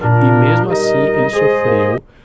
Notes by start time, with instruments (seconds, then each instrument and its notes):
0.00 tuba A#2, trombone D4, horn F4, trumpet A#4
0.65 tuba G3, trombone D#4, horn A#4, trumpet D#5
1.32 tuba G#3, trombone G#4, horn C5
1.66 tuba A#3